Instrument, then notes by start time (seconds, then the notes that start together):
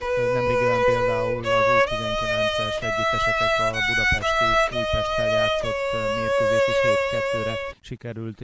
violin
0.00 B4
1.44 C#5
1.87 D#5
2.81 E5
3.73 F#5
4.22 E5
4.72 D#5
5.62 C#5